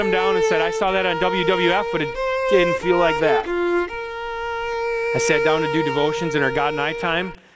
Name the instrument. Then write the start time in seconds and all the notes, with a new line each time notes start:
violin
0.00 A4
0.87 A#4
2.14 C5
2.81 A#4
3.22 A4
3.46 F4
3.88 A#4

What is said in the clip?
him down and said, I saw that on WWF, but it didn't feel like that. I sat down to do devotions in our God and I time,